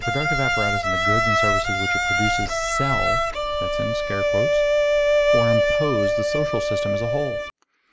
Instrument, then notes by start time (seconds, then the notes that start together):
violin
0.01 F5
0.83 E5
1.64 F5
2.49 E5
3.34 D5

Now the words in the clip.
productive apparatus and the goods and services which it produces sell that's in scare quotes or impose the social system as a whole.